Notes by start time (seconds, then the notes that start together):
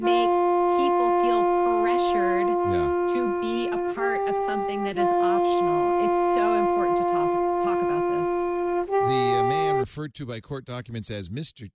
0.00 F4
3.93 G4
4.91 F4
8.86 G4